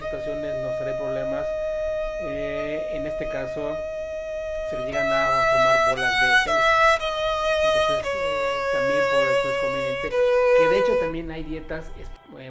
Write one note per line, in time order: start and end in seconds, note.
0.00 4.91 D#5
4.92 5.96 E5
5.96 6.47 F#5
6.47 6.99 E5
6.99 8.03 D#5
8.03 10.10 C#5
10.10 11.13 B4